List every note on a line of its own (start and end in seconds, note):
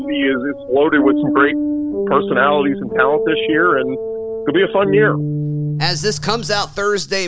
0.00 0.96 C#4
0.96 1.91 D4
1.91 2.88 G3
2.89 4.82 A3
4.82 5.79 D3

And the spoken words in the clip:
is, is loaded with some great personalities and talent this year, and it'll be a fun year. As this comes out Thursday